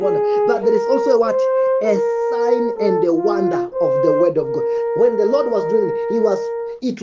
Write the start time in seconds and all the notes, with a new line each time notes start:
0.00 G#4
0.60 A#4
1.23 C5
1.84 A#4
2.76 A4
3.08 F4
3.72 C5
4.35 A#4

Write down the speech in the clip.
wonder, but there is also a what a sign and a wonder of the word of God. When the Lord was doing it, He was it